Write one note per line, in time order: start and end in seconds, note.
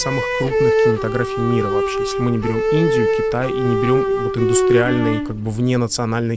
0.00 0.48 B4
0.49 0.95 A4
0.95 2.41 G4
2.42 3.38 A4
3.42 4.37 G4
4.37 4.84 F#4
4.84 5.32 D4